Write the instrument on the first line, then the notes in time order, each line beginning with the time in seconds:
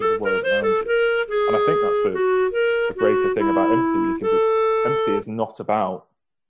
clarinet
0.00 A4
0.23 A#4
0.43 C5
0.62 A4
0.85 A#4
1.28 G#4
2.11 F#4
2.51 A#4
2.95 F#4
3.36 E4
4.20 A4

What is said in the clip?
of the world around you. And i think that's the the greater thing about empathy week is it's empathy is not about